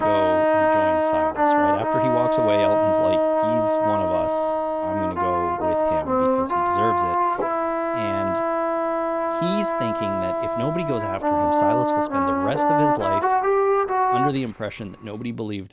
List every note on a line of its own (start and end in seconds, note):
0.00 1.34 D#4
1.35 1.80 D4
1.81 5.15 D#4
5.15 5.60 F4
5.60 6.05 D#4
6.05 6.49 C4
6.49 7.38 F4
7.40 11.20 E4
11.20 12.09 D4
12.09 12.54 C#4
12.55 12.99 D4
13.00 13.22 E4
13.22 13.42 F#4
13.42 13.87 G4
13.88 14.33 F#4